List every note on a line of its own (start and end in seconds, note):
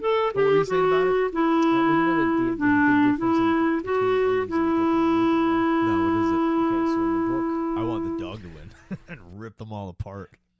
0.00 0.32 A4
0.33 0.65 G4
0.67 1.31 F#4
1.32 2.57 E4
2.57 3.17 D4
3.17 3.81 E4
3.83 4.47 F#4
4.48 8.31 E4